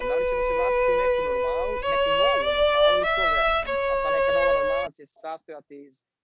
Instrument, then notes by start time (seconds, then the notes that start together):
violin
0.00 B4
1.82 C#5
2.43 D5
3.03 E5
3.66 C#5